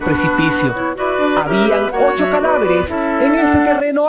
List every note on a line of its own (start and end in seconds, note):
0.00 0.96 B3
0.00 0.69 D4
0.00 0.95 F#4
0.00 0.72 B4
0.73 0.95 E4
0.73 0.97 C#5
0.95 1.18 E4
0.95 1.43 F#4
0.95 1.45 B4
0.95 1.45 D5
1.18 1.42 D4
1.45 1.68 C#4
1.45 1.92 G4
1.45 1.69 A#4
1.45 1.90 E5
1.68 1.91 B3
1.68 1.92 B4
1.90 2.15 A#3
1.90 2.86 F#4
1.90 2.40 C#5
1.90 2.14 F#5
2.16 2.40 F#3
2.16 2.39 E5
2.39 2.88 B3
2.39 2.90 B4
2.39 2.87 D5
2.86 3.36 C#4
2.86 3.34 E4
2.86 3.80 A4
2.86 3.36 E5
3.36 3.80 D4
3.36 3.80 F#5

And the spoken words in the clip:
precipicio. Habían ocho cadáveres en este terreno